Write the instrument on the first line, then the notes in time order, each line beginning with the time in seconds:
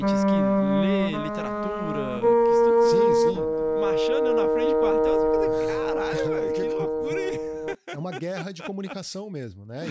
bassoon
0.00 G3
1.11 G#3
2.20 A#3
3.34 D#3